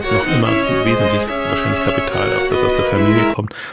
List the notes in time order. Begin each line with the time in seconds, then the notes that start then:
0.00 A#3 F#4 C#5 F#5
0.22 C4 D#4 D#5
0.44 C#4 E4 C#5 E5
0.63 F#4 D#5
0.84 G#3 G#4 C5
1.27 C#4 C#5 E5
2.08 A#3 F#4 F#5
2.50 B3 B4 D#5
2.75 A#3
2.94 G#3 E4 E5
3.14 A#4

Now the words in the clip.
Es ist noch immer wesentlich wahrscheinlich Kapital, aus, das aus der Familie kommt.